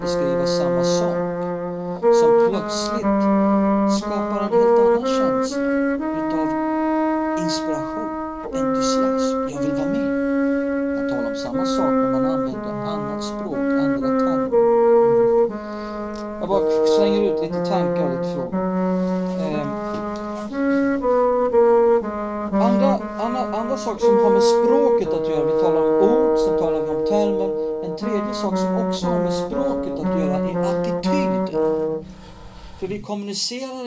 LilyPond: \new Staff \with { instrumentName = "bassoon" } { \time 4/4 \tempo 4 = 60 f2 ais8 gis8 g4 | gis8 ais8 c'8 cis'8 dis'2~ | dis'8 c'4 cis'2 c'8~ | c'8 gis4 cis'8 c'8 ais4 gis8~ |
gis8 dis4 f4 fis4 gis8~ | gis8 cis'8 b8 ais8 gis8 g8 gis4 | ais4 dis2. | gis8 fis8 f8 cis8 fis8 f8 fis8 dis8 | }